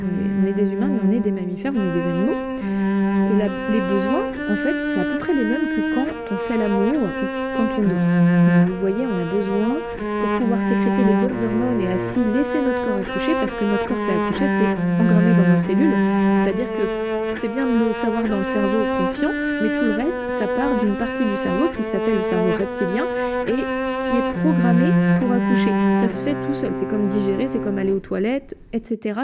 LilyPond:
\new Staff \with { instrumentName = "cello" } { \time 4/4 \tempo 4 = 69 g2 c'4 g4 | c'4 d'4 dis'4 ais4 | c'4 f4 ais4. gis8 | g4 ais,4 b4 c'8 ais8 |
gis8 g8 f4 g4 a4 | ais4 c'4 d'4 b4 | c'4 a4 b4 c'4 | f4 g4 c2 | }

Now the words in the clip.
On, est, on est des humains, mais on est des mammifères, on est des animaux. Et les besoins, en fait, c'est à peu près les mêmes que quand on fait l'amour ou quand on dort. Donc vous voyez, on a besoin, pour pouvoir sécréter les bonnes hormones et ainsi laisser notre corps accoucher, parce que notre corps s'est accouché, c'est engrammé dans nos cellules, c'est-à-dire que c'est bien de le savoir dans le cerveau conscient, mais tout le reste, ça part d'une partie du cerveau qui s'appelle le cerveau reptilien et qui est programmé pour accoucher. Ça se fait tout seul. C'est comme digérer, c'est comme aller aux toilettes, etc.